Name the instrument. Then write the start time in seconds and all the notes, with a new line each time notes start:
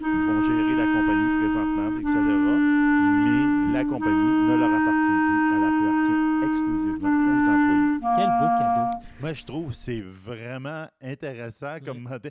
clarinet
0.00 D#4
2.01 D4
3.98 D#4
6.99 D4
8.00 A#3